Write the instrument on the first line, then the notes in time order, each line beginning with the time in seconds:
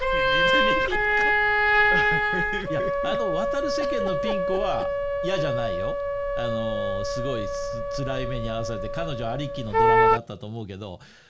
oboe
0.00 C5
0.90 G#4
2.64 C#5
9.73 A4